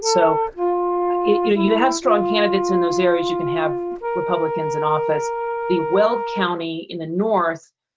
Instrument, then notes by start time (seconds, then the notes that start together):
saxophone
0.00 A4
0.53 F4
1.51 E4
1.99 F4
4.01 A#4